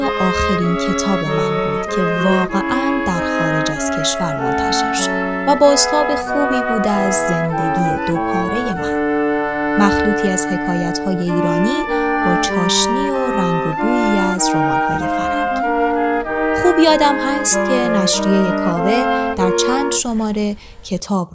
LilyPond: <<
  \new Staff \with { instrumentName = "flute" } { \time 4/4 \tempo 4 = 96 dis''4 e''4 dis''2 | cis''4 dis''4 e''4 fis''4 | e''2 dis''4 e''4 | g''8. a''16 g''8 fis''2~ fis''8~ |
fis''2 a''4 g''4 | ais''4 a''2 g''4 | f''2 dis''4 c''4 | d''4 dis''4 f''4 cis''4 | }
  \new Staff \with { instrumentName = "oboe" } { \time 4/4 c''4 cis''2 c''4 | gis'2. a'4~ | a'4 gis'4 fis'4 gis'4 | a'8 b'8 cis''4 a'2~ |
a'2 d''2~ | d''4 dis''4 f''4 ais'4 | c''4 ais'8 gis'8 g'4 gis'4~ | gis'4 ais'4 c''4 ais'4 | }
  \new Staff \with { instrumentName = "clarinet" } { \time 4/4 gis'2 a'4 gis'8 fis'8 | e'4 dis'4 cis'2~ | cis'4 b2. | e'2 d'2~ |
d'2 f'4 d'4 | g'2 f'4 dis'4~ | dis'8 d'16 c'16 d'4 dis'2 | f'4 dis'8 d'8 c'4 f'4 | }
  \new Staff \with { instrumentName = "bassoon" } { \time 4/4 gis4 cis'4 fis4 gis4 | cis4 c'4 cis'4 a4 | fis4 b4 b,4 e4 | cis4 a,4 d2~ |
d2 d'4 ais8 a8 | g4 c'4 d'4 dis'4 | gis4 ais4 dis4 gis4 | g8 f8 g4 a4 ais4 | }
>>